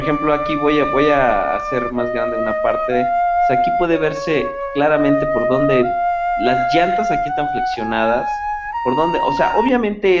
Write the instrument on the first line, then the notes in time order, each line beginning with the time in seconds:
flute
0.00 D5
1.94 D#5
2.89 F5
3.89 C#5
4.86 D#5
5.82 F5
7.26 F#5
7.75 G#5
8.72 A#5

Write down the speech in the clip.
ejemplo, aquí voy a, voy a hacer más grande una parte. O sea, aquí puede verse claramente por dónde las llantas aquí están flexionadas. Por dónde, o sea, obviamente